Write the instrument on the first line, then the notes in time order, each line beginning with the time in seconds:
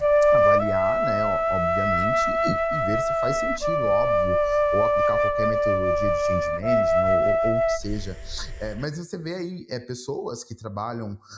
flute
0.00 D5
0.59 E5
3.60 D5
6.61 E5